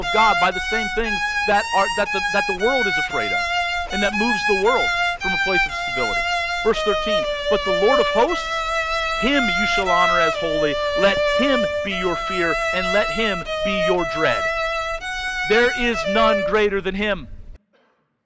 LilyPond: \new Staff \with { instrumentName = "violin" } { \time 4/4 \tempo 4 = 116 f''4 fis''4 gis''4 ais''4 | gis''4 fis''4 f''4. fis''8 | gis''4 f''4 g''4 f''4~ | f''4 dis''4 d''2 |
e''2 f''4 e''4 | d''2. e''4~ | e''2 dis''4 e''4~ | e''4 fis''4.~ fis''16 e''16 d''4 | }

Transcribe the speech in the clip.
of God by the same things that, are, that, the, that the world is afraid of and that moves the world from a place of stability. Verse 13, But the Lord of hosts, him you shall honor as holy. Let him be your fear, and let him be your dread. There is none greater than him.